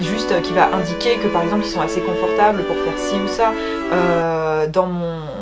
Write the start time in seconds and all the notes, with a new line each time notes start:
0.00 B3 D4 F#4 D5
0.46 A3
0.86 G#3 E4 B4
1.71 A3 A4 C#5
2.52 B3 D4 G4 D5
2.97 F#4
3.39 C#4 E4 A4 E5
3.80 G4